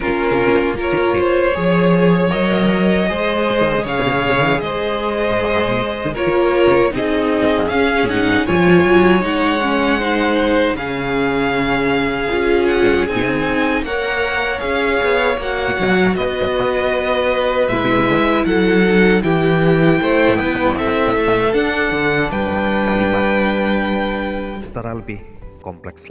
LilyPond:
<<
  \new Staff \with { instrumentName = "violin" } { \time 4/4 \tempo 4 = 78 ais'4 cis''2 dis''4~ | dis''4 f''4 dis''2 | cis''4 dis''4 f''8 fis''8 gis''4 | fis''2 f''2~ |
f''8 fis''8 gis''4 fis''4 f''4 | fis''4 dis''2 e''4 | fis''4 g''2 e''4 | fis''4 g''2. | }
  \new Staff \with { instrumentName = "violin" } { \time 4/4 f'4 ais'8 c''8 cis''2 | c''4 cis''4 c''2 | ais'4 gis'2 cis''4~ | cis''4 c''4 gis'2~ |
gis'2 cis''2~ | cis''4 b'2. | a'4 g'4 c''8 b'8 a'4~ | a'4 b'2. | }
  \new Staff \with { instrumentName = "viola" } { \time 4/4 cis'4 f'4 gis'4 ais'4 | gis'1 | f'4 dis'4 cis'8 dis'8 f'4 | dis'8 cis'8 dis'4 cis'2 |
f'4 dis'4 ais'4 gis'4 | fis'2. e'4~ | e'8 dis'8 e'2. | d'1 | }
  \new Staff \with { instrumentName = "cello" } { \time 4/4 ais2 f4 fis4 | gis4 cis4 gis2 | ais4 c'4 cis'4 f8 fis8 | gis2 cis2 |
cis'4 c'4 ais4 cis'8 b8 | ais8 fis8 b2 gis4 | fis4 e4 a8 b8 c'8 a8 | d'8 d8 g2. | }
>>